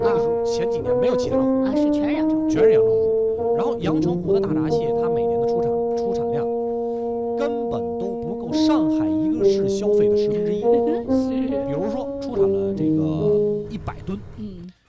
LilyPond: \new Staff \with { instrumentName = "tuba" } { \time 4/4 \tempo 4 = 141 ais2 b4 c'4 | d'4 dis'4 a2 | ais4 dis8 f8 g8 dis8 ais4~ | ais1~ |
ais1 | dis'2 g4 gis4~ | gis4 ais4 c'4 cis'4~ | cis'4 g4 dis4 gis4 | }